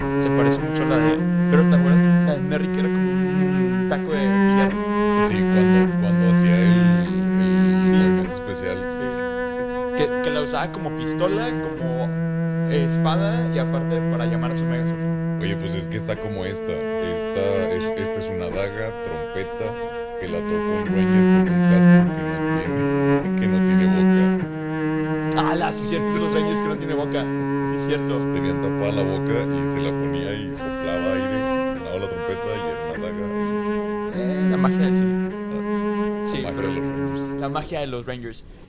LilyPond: \new Staff \with { instrumentName = "cello" } { \time 4/4 \tempo 4 = 51 cis8 dis8 f4 fis4. g8 | gis8 fis8 f4 fis4 b4~ | b4 dis4 e2~ | e4.~ e16 a2 ais16~ |
ais4~ ais16 gis8 fis8 f8 dis8 cis8 fis16~ | fis8. dis4 gis4 cis4~ cis16~ | cis2 c'4 ais4 | gis4 fis4 gis4 cis4 | }